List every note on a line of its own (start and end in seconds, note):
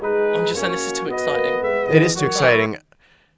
0.00 0.54 G#3
0.00 0.54 D#4
0.00 0.54 G#4
0.00 0.54 B4
0.54 1.07 A#3
0.54 1.08 C#4
0.54 1.61 F#4
0.54 1.08 C#5
1.07 1.33 B3
1.07 2.15 B3
1.07 1.63 D#5
1.33 1.60 A#3
1.60 1.87 G#3
1.60 1.87 B4
1.60 1.86 E5
1.86 2.15 E3
1.86 2.14 G#4
1.86 2.13 D#5
2.15 2.66 F#3
2.15 2.41 F#4
2.15 2.66 A#4
2.15 2.66 C#5
2.44 2.66 E4